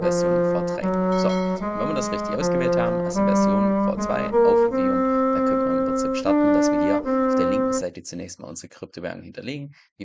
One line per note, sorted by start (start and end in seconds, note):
0.00 0.78 F3
0.81 1.59 F#3
1.60 2.38 G#3
2.38 3.13 F3
3.13 3.91 G3
3.96 4.31 G#3
4.31 4.70 A#3
4.70 6.24 C4
6.24 7.02 D4
7.03 7.81 C4